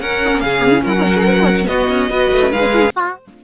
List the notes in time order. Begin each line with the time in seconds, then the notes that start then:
0.00 C#4 A#4 F#5
0.39 C#3 G#4 F5
0.83 F#3 A#4 F#5
1.66 B3 F#4 D#5
1.89 C#4
2.09 B3 F#4 B4
2.31 A3
2.52 G#3 G#4 F5